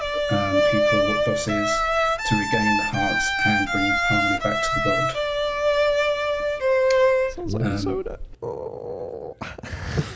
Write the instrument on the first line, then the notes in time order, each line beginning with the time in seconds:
violin
0.00 D5
1.48 E5
2.18 A5
2.93 G5
3.66 F5
4.40 E5
5.14 D5
6.60 C5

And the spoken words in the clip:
um, people, bosses, to regain the hearts and bring harmony back to the world. Sounds like a Um, soda. Oh.